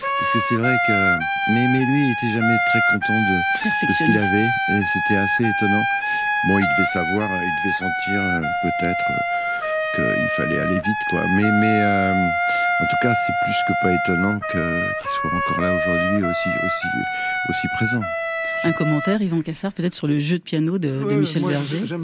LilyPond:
\new Staff \with { instrumentName = "trumpet" } { \time 4/4 \tempo 4 = 100 cis''4 f''4 g''4 gis''4 | f''4 g''4 gis''4 g''4 | gis''4 g''4 gis''4 f''8 fis''8 | gis''4 fis''4 f''2 |
dis''2 gis''4 f''4~ | f''1 | dis''4 cis''4 dis''4 e''4 | fis''2 e''2 | }